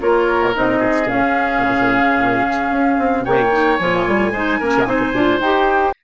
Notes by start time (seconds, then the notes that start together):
0.00 A#3 F4 A#4 C#5
0.54 C4 D#4 D#5
0.79 G#4
1.06 C#4 F5
1.62 C#3
2.70 C#4
2.98 C4
3.24 A#3 C#5 G5
3.51 D#4
3.76 F3 F4 G#5
4.07 G3
4.31 G#3 D#4 C5
4.59 A#3 C#4 A#4
4.86 C4 D#4 C5
5.13 D4 F4
5.40 D#4 G4 G5